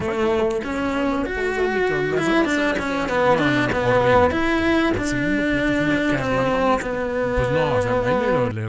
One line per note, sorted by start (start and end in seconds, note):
0.00 0.61 A3
0.64 1.25 C#4
1.25 2.17 F#4
2.17 2.44 E4
2.44 2.75 D4
2.78 3.08 C#4
3.08 3.38 B3
3.38 3.69 D4
3.72 4.30 B3
4.30 4.92 E4
4.97 6.18 D4
6.18 6.80 C4
6.81 8.51 B3